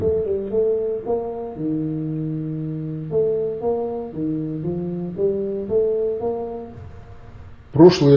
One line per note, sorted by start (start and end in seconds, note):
0.00 0.25 A3
0.25 0.51 G3
0.51 1.02 A3
1.06 1.56 A#3
1.56 3.10 D#3
3.10 3.61 A3
3.61 4.13 A#3
4.13 4.63 D#3
4.63 5.14 F3
5.16 5.68 G3
5.68 6.20 A3
6.20 6.71 A#3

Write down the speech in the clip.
будет. Прошлый